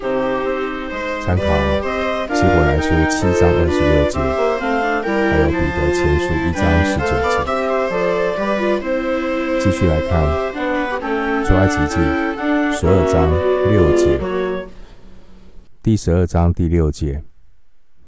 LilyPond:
<<
  \new Staff \with { instrumentName = "clarinet" } { \time 4/4 \tempo 4 = 131 c''2. d''4 | dis''4 f''4 g''4 c''4 | d''4 e''4 f''4 g''4 | a''2~ a''16 g''4 f''8.~ |
f''16 e''4 d''2 c''8.~ | c''2 e''4 fis''4 | g''4 fis''4 g''4 fis''4 | e''4 d''2 cis''4 | }
  \new Staff \with { instrumentName = "viola" } { \time 4/4 g'2 c''4 b'4 | c''4 ais'2 a'4 | b'4 c''2 ais'4 | c''2~ c''16 b'4 c''8 d''16~ |
d''16 e''8 c''4. b'4 c''8.~ | c''2.~ c''8 b'8 | a'1 | fis'2 f'4 fis'4 | }
  \new Staff \with { instrumentName = "viola" } { \time 4/4 dis'2. g'4~ | g'4 f'4 dis'4 f'4~ | f'4 g'4 c'8 d'8 e'4~ | e'8 f'4~ f'16 e'8 d'4 a'8.~ |
a'16 g'4 a'4 g'8 f'8 e'8.~ | e'2 g'4 d'8. g'16 | cis'4 d'4 e'4 d'4 | cis'4 fis4 gis4 ais4 | }
  \new Staff \with { instrumentName = "bassoon" } { \time 4/4 c4 c'4 gis4 g4 | c'4 d'4 dis'2 | d'4 c'8 ais8 a4 g4 | f2~ f16 g4 a8 b16~ |
b16 c'4 f4 g4 c'8.~ | c'2. b4 | a4 d'4 cis'4 d'4 | ais4 b4 b,4 fis4 | }
>>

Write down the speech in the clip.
参考希伯来书七章二十六节，还有彼得前书一章十九节。继续来看《出埃及记》十二章六节，第十二章第六节，